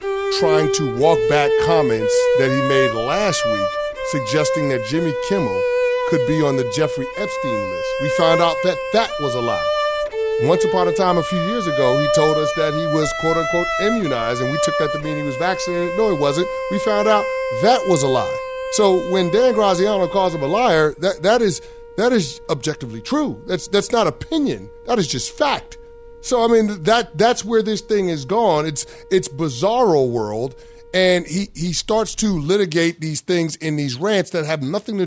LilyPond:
\new Staff \with { instrumentName = "violin" } { \time 4/4 \tempo 4 = 61 g'4 a'4 b'8 cis''8 d''4 | c''4 b'2~ b'16 c''8.~ | c''4~ c''16 d''4 a'4 d''8.~ | d''4~ d''16 e''4 d''4 c''8.~ |
c''1~ | c''4~ c''16 ais'2~ ais'8.~ | ais'1~ | ais'1 | }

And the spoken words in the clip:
trying to walk back comments that he made last week, suggesting that Jimmy Kimmel could be on the Jeffrey Epstein list. We found out that that was a lie. Once upon a time, a few years ago, he told us that he was quote unquote immunized, and we took that to mean he was vaccinated. No, he wasn't. We found out that was a lie. So when Dan Graziano calls him a liar, that, that is that is objectively true. That's that's not opinion. That is just fact. So I mean that that's where this thing is gone. It's it's bizarro world. And he, he starts to litigate these things in these rants that have nothing to